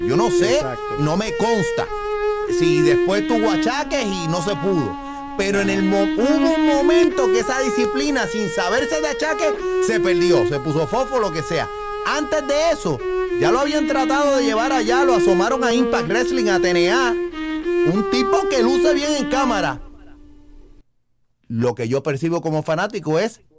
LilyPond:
\new Staff \with { instrumentName = "viola" } { \time 4/4 \tempo 4 = 97 f'4 gis'4 ais'4 gis'4 | f'4 dis'4 cis'2~ | cis'4 dis'4 cis'8 dis'8 f'8 fis'8 | gis'4 ais'2 gis'8 fis'8 |
f'4 gis'2.~ | gis'4 fis'8 f'8 dis'4 cis'8 dis'8 | f'4 ais4 f'2 | dis'8 f'8 g'4 f'8. dis'16 d'4 | }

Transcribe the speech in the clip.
Yo no sé, no me consta. Si después tuvo achaques y no se pudo. Pero en el hubo un momento que esa disciplina, sin saberse de achaques, se perdió, se puso fofo, lo que sea. Antes de eso, ya lo habían tratado de llevar allá, lo asomaron a Impact Wrestling, a TNA. Un tipo que luce bien en cámara. Lo que yo percibo como fanático es